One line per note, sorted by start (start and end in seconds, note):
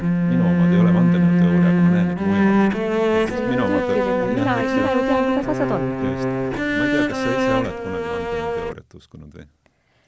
0.00 2.16 F3
2.16 2.71 G3
2.73 3.27 A3
3.29 4.37 B3
4.37 5.42 C4
5.42 6.52 C3
6.57 7.10 D4
7.10 7.65 C4
7.65 8.72 A#3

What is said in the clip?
minu omad ei ole vandenõuteooria, aga ma näen neid mujal. see on tüüpiline, mina, mina ju tean, kuidas asjad on. just. ma ei tea, kas sa ise oled kunagi vandenõuteooriat uskunud või?